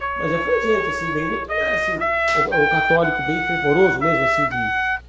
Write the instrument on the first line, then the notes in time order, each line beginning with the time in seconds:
trumpet
0.00 C#5
1.48 D#5
1.99 E5
2.50 G5
3.02 F#5
4.00 E5
4.50 F#5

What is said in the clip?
Mas já foi gente, assim, bem doutrinária, assim, o, o católico bem fervoroso mesmo, assim, de.